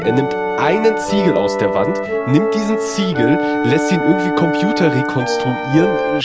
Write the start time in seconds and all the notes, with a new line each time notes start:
0.00 F#3 D4 A4 F#5
1.04 G3 B4 E5
2.06 A3 C#4 A4
3.13 D4 F#5
5.19 A#3 A#4 G5
5.71 A3 C5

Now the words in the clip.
Er nimmt einen Ziegel aus der Wand, nimmt diesen Ziegel, lässt ihn irgendwie Computer rekonstruieren,